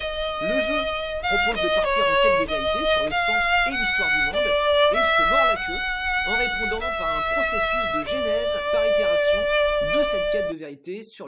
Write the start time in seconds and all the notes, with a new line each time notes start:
0.00 D#5
1.22 F5
1.55 D#5
1.84 C#5
2.47 D#5
3.10 F5
3.71 F#5
4.33 D5
4.93 E5
5.55 F#5
6.80 E5
8.06 D5